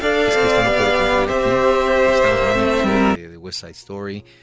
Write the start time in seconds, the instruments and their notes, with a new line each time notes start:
0.00 cello D4, viola A4, violin D5 F5
0.34 cello C4
0.62 cello B3, viola G4
1.27 cello C4, violin C5 E5
2.23 cello A#3
2.52 cello A3, viola C4
2.83 cello G3, violin A#4